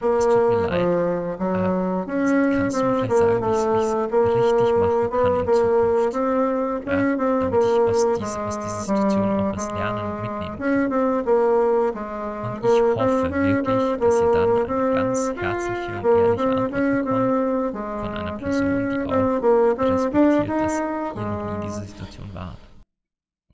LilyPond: \new Staff \with { instrumentName = "bassoon" } { \time 4/4 \tempo 4 = 88 ais4 f4 fis4 cis'4 | c'8 ais8 a4 ais4. b8 | ais4 c'4 cis'8 c'8 ais4 | gis4 g4 gis4. cis'8 |
c'8 ais4 gis4 ais8 c'8 cis'8 | c'8 ais4 c'4 f'4 ais8 | c'8 cis'8 c'4 gis4 cis'4 | c'8 ais8 c'8 d'8 dis'4 gis4 | }